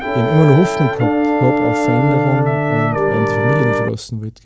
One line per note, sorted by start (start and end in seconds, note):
0.00 0.99 C#4
0.00 0.97 E4
0.00 2.92 A4
0.00 0.97 G5
0.97 3.87 D4
0.97 1.96 D4
0.97 2.44 F5
1.96 2.93 D3
2.45 2.93 E5
2.92 3.89 G3
2.92 3.88 A#4
2.92 3.89 D5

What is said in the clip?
ich immer noch Hoffnung gehabt habe auf Veränderung und weil die Familie nicht verlassen wollte,